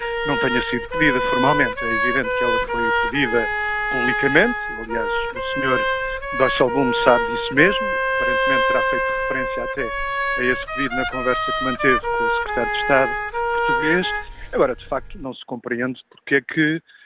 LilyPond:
\new Staff \with { instrumentName = "oboe" } { \time 4/4 \tempo 4 = 135 ais'2 b'2 | cis''4 b'4 ais'4 gis'4~ | gis'2. ais'4 | c''2 cis''4 ais'4~ |
ais'4 c''2.~ | c''2 cis''2 | dis''8 f''8 dis''4. d''8 ais'4 | gis'2 ais'4. gis'8 | }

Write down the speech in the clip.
não tenha sido pedida formalmente. É evidente que ela foi pedida publicamente, aliás, o senhor Dijsselbloem sabe disso mesmo, aparentemente terá feito referência até a esse pedido na conversa que manteve com o secretário de Estado português. Agora, de facto, não se compreende porque é que,